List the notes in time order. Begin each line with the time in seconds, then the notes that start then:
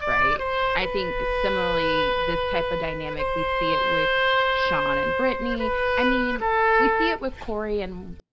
0.00 D5
0.39 C5
0.81 B4
3.17 C5
5.59 B4
6.40 A4